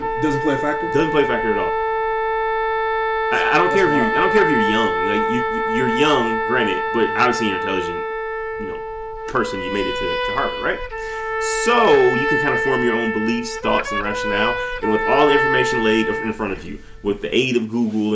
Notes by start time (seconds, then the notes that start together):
0.00 A4
9.34 B4
10.90 A4
13.62 B4
13.83 C#5
14.03 B4
14.81 A4